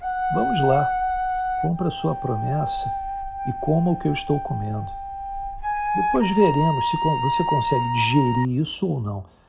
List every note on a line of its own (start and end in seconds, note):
0.00 1.68 F#5
1.68 5.60 G5
5.60 6.17 G#5
6.19 8.45 A#5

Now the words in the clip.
vamos lá, cumpra sua promessa e coma o que eu estou comendo. Depois veremos se você consegue digerir isso ou não.